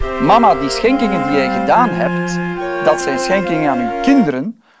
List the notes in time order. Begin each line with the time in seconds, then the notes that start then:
0.00 C4 G4 C5 E5
0.44 A#3
0.85 G#3 C4 F5
1.29 G3
1.69 F3 F4 G#5
2.55 A#3 C#5 G5
2.99 C4 C5
3.43 C#4 F5
3.86 A#4